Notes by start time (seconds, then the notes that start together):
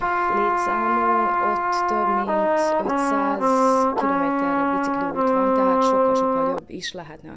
0.01 F4
2.27 D#4
2.86 C#4
3.38 C4
3.99 C#4
5.14 C4